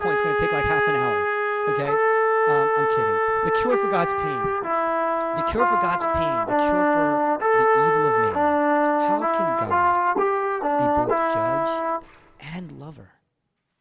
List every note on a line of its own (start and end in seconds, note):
0.00 1.85 G#4
1.86 3.70 A4
3.70 4.62 G4
4.63 5.55 E4
5.59 6.01 F4
6.01 6.47 E4
6.47 7.40 D4
7.40 8.32 A4
8.34 9.21 D4
9.21 9.67 E4
9.70 10.16 F4
10.17 10.62 G4
10.62 11.08 D4
11.09 12.02 E4